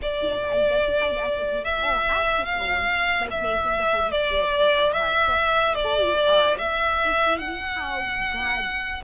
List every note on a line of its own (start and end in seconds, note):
0.01 1.64 D5
1.64 2.45 E5
2.45 3.27 F5
3.30 4.11 E5
4.11 4.92 D5
4.92 5.75 E5
5.75 6.57 D5
6.58 7.38 E5
7.38 9.02 F#5